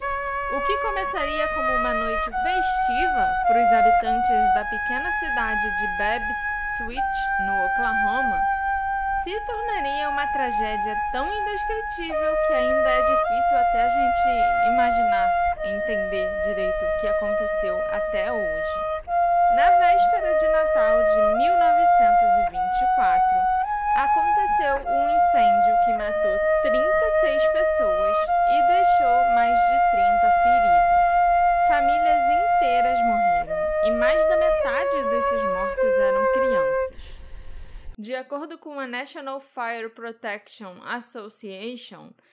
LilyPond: \new Staff \with { instrumentName = "flute" } { \time 4/4 \tempo 4 = 52 cis''4 dis''4 fis''4 f''8 fis''8 | gis''2 g''2 | gis''2~ gis''8 dis''4 f''8~ | f''4. dis''2~ dis''8~ |
dis''8 f''4 dis''4 f''4 fis''8~ | fis''8 gis''4 f''4 dis''4.~ | dis''8 f''2.~ f''8~ | f''4 dis''4 cis''4 c''4 | }